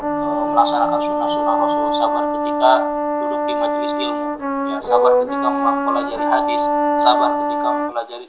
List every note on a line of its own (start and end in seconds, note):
0.00 4.39 D4
4.39 4.83 C#4
4.85 5.26 B3
5.26 6.14 C#4
6.16 7.92 D4